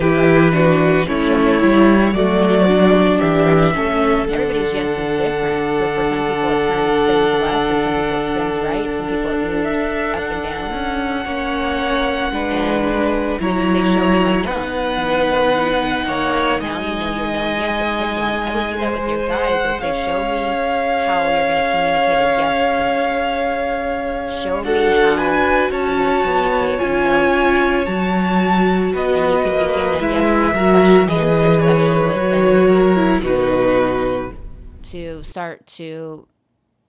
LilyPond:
<<
  \new Staff \with { instrumentName = "violin" } { \time 4/4 \tempo 4 = 56 b'4 cis''4 d''4 e''4 | fis''1~ | fis''4 e''8 fis''2~ fis''8~ | fis''8 ais''4 fis''2 gis''8~ |
gis''2 fis''8 f''4.~ | f''2. fis''8 gis''8 | a''4 gis''4 a''4 dis''4 | e''4 dis''8 cis''4. b'4 | }
  \new Staff \with { instrumentName = "violin" } { \time 4/4 g'8 fis'8 e'4 fis'4 g'8 a'8~ | a'1~ | a'2~ a'8 cis''4 b'8~ | b'8 cis''4 b'4. cis''8 dis''8~ |
dis''4. c''4 cis''4.~ | cis''2. a'8 b'8 | cis''2. b'4~ | b'8 ais'8 b'4. ais'8 fis'4 | }
  \new Staff \with { instrumentName = "viola" } { \time 4/4 e'8 d'8 cis'8 e'8 a8 d'4 cis'8 | d'1~ | d'2~ d'8 cis'4 d'8~ | d'8 e'4 dis'2~ dis'8~ |
dis'4. gis'2~ gis'8~ | gis'2. fis'4~ | fis'4 f'4 fis'2 | e'8 fis'8 gis'4 fis'8. e'16 dis'4 | }
  \new Staff \with { instrumentName = "cello" } { \time 4/4 e4 a8 g8 fis4 e8 a8 | d1~ | d8 d'4. cis'8 ais4 gis8~ | gis8 fis4 b4. ais8 gis8~ |
gis2~ gis8 cis'4.~ | cis'2. d'4 | cis'8 b8 cis'4 fis4 b8 ais8 | gis8 fis8 e4 fis4 b,4 | }
>>